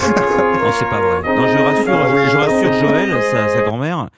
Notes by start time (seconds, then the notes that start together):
0.00 C#4 F4 G#4 C#5
0.34 C4
0.59 A#3 A#4
1.23 C4 D#4 G#4 D#5
1.85 C#4 F5
2.45 C4 D#4 D#5
3.10 G#3 G#4 C5